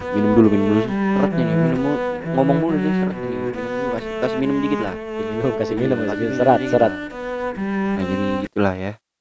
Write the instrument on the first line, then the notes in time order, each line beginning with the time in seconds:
cello
0.00 B3
0.44 A3
0.88 G3
1.31 E3
1.76 B3
2.24 E3
2.67 F#3
3.12 B2
3.54 B3
3.99 A3
4.43 G#3
4.88 A3
5.80 D4
7.10 B3
7.56 G3
8.00 C4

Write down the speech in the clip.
Minum dulu minum dulu, seret ini, minum mulu ngomong mulu dari seret ini, minum dulu, kasih kasih minum dikit lah. Kasih minum kasih Iya, minum kasih minum, minum serat serat. lah. Nah jadi gitulah ya.